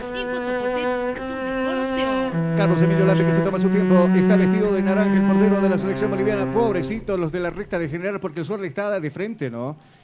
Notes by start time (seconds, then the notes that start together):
0.00 B3
1.17 C4
2.32 E3
3.48 F#3
4.65 G3
5.78 C3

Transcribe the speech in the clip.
InfoSoporte, tu mejor opción. Carlos Emilio Lampe que se toma su tiempo. Está vestido de naranja el portero de la selección boliviana. Pobrecito los de la recta de general porque el le está de frente, ¿no?